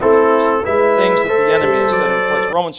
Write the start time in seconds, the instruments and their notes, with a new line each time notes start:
0.00 tuba A3, trombone C4, horn E4, trumpet A4
0.63 tuba G#3, trombone E4, horn B4, trumpet E5
1.26 tuba A3, trombone A4, horn C5
1.61 tuba G3
1.90 tuba F#3, trumpet D5